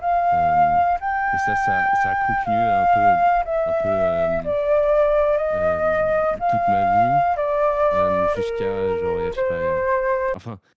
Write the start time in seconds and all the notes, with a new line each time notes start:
0.00 F5
1.00 G5
2.45 F5
3.44 E5
4.44 D5
5.37 D#5
6.39 F5
7.36 D5
8.35 A#4
9.36 C5